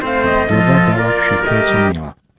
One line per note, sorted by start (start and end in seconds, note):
0.00 0.49 A3
0.00 0.48 C4
0.00 0.48 C5
0.00 0.25 F5
0.25 0.97 D#5
0.48 0.96 F3
0.48 1.43 F4
0.48 0.96 A4
0.96 1.43 A#3
0.96 1.91 A#4
0.96 1.44 D5
1.44 1.67 A3
1.44 1.92 G4
1.44 1.91 D#5
1.67 1.91 G3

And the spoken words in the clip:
vdova dala všechno, co měla,